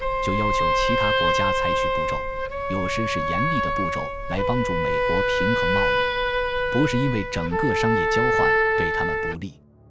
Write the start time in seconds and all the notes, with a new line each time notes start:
0.00 C5
2.50 C#5
4.37 B4
7.51 A4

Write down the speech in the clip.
就要求其他国家采取步骤，有时是严厉的步骤，来帮助美国平衡贸易。不是因为整个商业交换对他们不利，